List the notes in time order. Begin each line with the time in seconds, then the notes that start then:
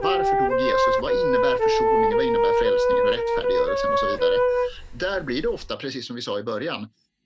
0.00 G4
0.49 C5
1.06 B4
1.59 A4
2.10 A#4
2.62 B4
3.15 A#4
3.42 B4
3.66 C#5
4.19 B4